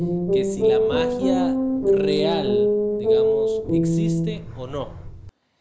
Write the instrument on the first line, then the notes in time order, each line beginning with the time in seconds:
tuba
0.00 F3
0.27 G3
0.60 A3
0.91 B3
1.20 C4
1.83 G3
2.43 G#3
3.03 A3
3.68 E3